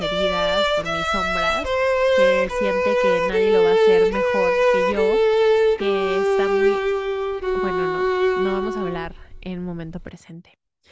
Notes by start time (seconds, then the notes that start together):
0.00 D5
0.84 E5
1.64 C5
2.49 B4
3.31 A4
4.11 B4
4.95 A4
5.79 G4
7.41 F#4